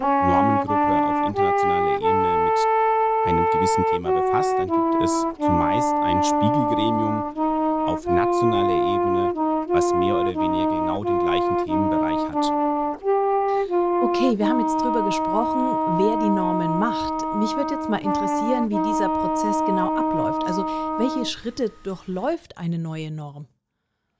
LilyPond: \new Staff \with { instrumentName = "saxophone" } { \time 4/4 \tempo 4 = 90 cis'4 d'4 g'4 a'4~ | a'2 fis'4 e'4 | d'2. dis'4 | f'2 dis'8 f'4 dis'8~ |
dis'8 f'4 dis'4 d'4 g'8~ | g'8 f'4 dis'2~ dis'8~ | dis'2. d'4 | dis'1 | }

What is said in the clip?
Normengruppe auf internationaler Ebene mit einem gewissen Thema befasst, dann gibt es zumeist ein Spiegelgremium auf nationaler Ebene, was mehr oder weniger genau den gleichen Themenbereich hat. Okay, wir haben jetzt drüber gesprochen, wer die Normen macht. Mich würde jetzt mal interessieren, wie dieser Prozess genau abläuft. Also welche Schritte durchläuft eine neue Norm?